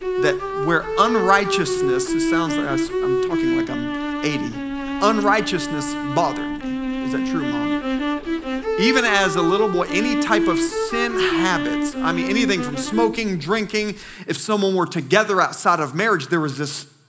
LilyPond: \new Staff \with { instrumentName = "viola" } { \time 4/4 \tempo 4 = 146 fis'4 g'4 a'4. g'8 | fis'4 e'4 d'8 e'8 fis'4 | e'4 d'2 cis'4~ | cis'4 d'2. |
c'2 d'4 c'8 d'8 | e'8 c'8 a'4 g'2 | d'4 e'4 a'8 g'8 fis'8 e'8 | d'4 c'4. b8 c'16 d'16 e'8 | }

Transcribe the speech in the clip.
that where unrighteousness, it sounds like I, I'm talking like I'm 80, unrighteousness bothered me. Is that true, mom? Even as a little boy, any type of sin habits, I mean, anything from smoking, drinking, if someone were together outside of marriage, there was this